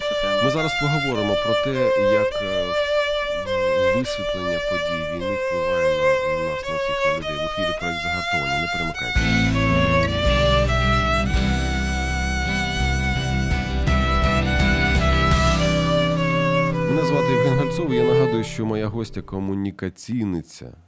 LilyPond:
\new Staff \with { instrumentName = "violin" } { \time 4/4 \tempo 4 = 104 d''4 f''4 d''4 c''4 | d''2 c''4 d''4~ | d''4 c''2~ c''8 cis''8~ | cis''8 dis''4 f''2 fis''8~ |
fis''8 cis''4 d''4 e''4 fis''8~ | fis''1 | e''4 fis''4 e''4 d''4 | cis''4 b'2 a'4 | }